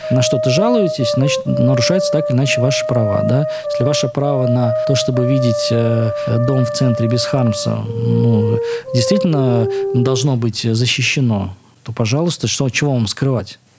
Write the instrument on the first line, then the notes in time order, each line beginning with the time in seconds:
horn
0.00 D#5
0.98 D5
1.19 C5
1.45 D5
2.41 D#5
3.63 D5
4.17 D#5
5.13 D5
7.85 A#4
8.84 C5
9.30 G4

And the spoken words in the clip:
на что-то жалуетесь, значит, нарушаются так или иначе ваши права, да. Если ваше право на то, чтобы видеть э, дом в центре без Хармса, ну, действительно должно быть защищено, то, пожалуйста, что, чего вам скрывать?